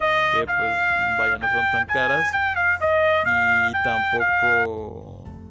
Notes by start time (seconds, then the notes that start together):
0.00 D#5
0.47 F5
1.40 G5
1.88 G#5
2.32 G5
2.55 F5
2.80 D#5
3.25 F5
3.73 G5
4.19 F5